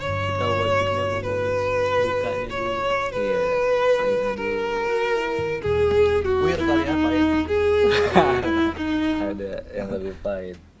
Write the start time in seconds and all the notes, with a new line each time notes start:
0.00 C#5
1.22 B4
2.49 C#5
3.11 B4
4.36 A#4
5.62 G#4
6.24 F#4
6.59 E4
6.86 D#4
7.47 G#4
8.11 F#4
8.43 E4
8.76 D#4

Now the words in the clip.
kita wajibnya ngomongin dukanya dulu. Iya pahitnya dulu. Weir kali ya pahit Ada yang lebih pahit.